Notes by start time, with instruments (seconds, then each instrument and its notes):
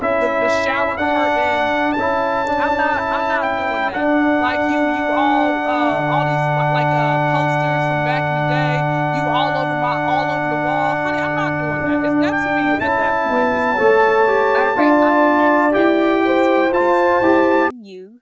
0.00 tuba C#4, trombone E4, horn A4, trumpet E5
0.97 tuba D4, trombone D4, trumpet F#5
1.92 tuba C#4, trumpet A5
1.99 trombone E4
2.46 trombone D4
2.94 trombone E4
3.42 trumpet G5
3.92 tuba D4, trombone D4, trumpet F#5
5.90 tuba D3
11.79 tuba D4
12.31 trumpet G5
12.79 tuba C#4, trombone E4, trumpet A5
13.29 tuba B3
13.76 tuba A3, trombone A4, horn C#5
14.27 trombone G4
14.76 tuba D4, trombone F4, horn D5
15.71 tuba E4, trombone G4, trumpet G5
16.25 horn C5
16.71 tuba F4, trombone F4, trumpet A5
17.20 tuba E4, trombone G4